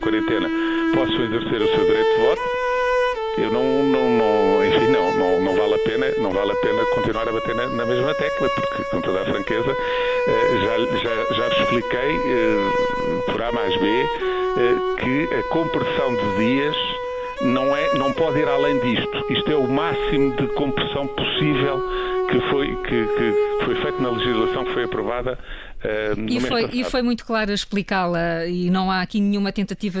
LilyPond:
\new Staff \with { instrumentName = "violin" } { \time 4/4 \tempo 4 = 76 e'2 a'4 b'4 | a'1 | b'4 cis''2. | b'2 cis''4 b'4~ |
b'4 ais'4 fis'4 b'4~ | b'2 cis''4 b'4 | gis'2. fis'4~ | fis'4 gis'4 fis'2 | }